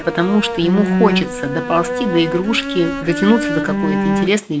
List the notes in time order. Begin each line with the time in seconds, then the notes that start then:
0.00 A#3
0.62 F#3
1.22 B3
2.44 C#4
3.06 D4
3.66 G3